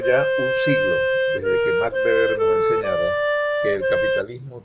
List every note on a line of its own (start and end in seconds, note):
0.00 1.40 C5
1.41 1.88 A#4
1.91 2.37 C5
2.37 2.82 A4
2.82 3.76 D5
3.80 4.22 C5